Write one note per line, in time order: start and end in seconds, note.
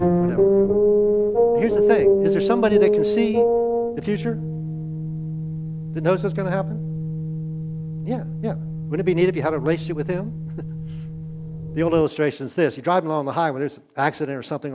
0.00 0.32 F3
0.36 0.68 G3
0.68 1.34 G#3
1.34 1.67 A#3
1.69 2.01 G#3
2.01 2.67 G3
2.67 3.33 G#3
3.33 3.97 A#3
3.97 11.97 D#3